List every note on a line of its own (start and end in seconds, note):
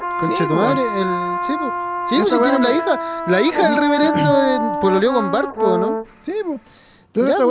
0.00 2.27 F4
2.29 3.52 E4
3.52 5.03 D4
5.03 5.54 C#4
5.54 6.05 A3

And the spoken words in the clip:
concha Sí, tu madre, el sí, po. Sí, Esa pues, weá tiene la hija, la hija del reverendo en- pololeó con Bart, po, ¿no? Sí, pues. Entonces esa po.